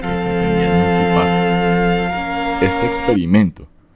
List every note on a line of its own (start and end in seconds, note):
0.00 2.12 F3
0.00 2.11 C4
0.00 2.09 A4
0.00 3.16 F5
2.09 3.16 A#3
2.09 3.16 C#4
2.09 3.15 A#4